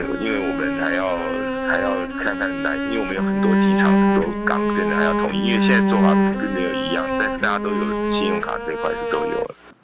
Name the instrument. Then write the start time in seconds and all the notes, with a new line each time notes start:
cello
0.01 C#4
1.05 C4
2.11 C#4
3.16 G3
4.23 G#3
5.31 G3
6.33 C4
7.40 G#3
8.41 A#3